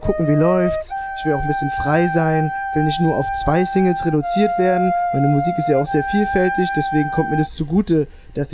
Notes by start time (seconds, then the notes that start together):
0.00 D#5
0.88 G5
4.19 F5
5.84 G5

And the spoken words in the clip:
gucken, wie läuft's. Ich will auch ein bisschen frei sein, will nicht nur auf zwei Singles reduziert werden. Meine Musik ist ja auch sehr vielfältig, deswegen kommt mir das zugute, dass